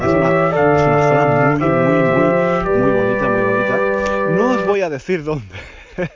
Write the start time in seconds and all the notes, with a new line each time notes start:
0.00 E3 G4 C#5 E5
0.50 D3 A4 D5 F5
1.59 E3 G4 C5 E5
2.13 F3
2.64 G3 B4 D5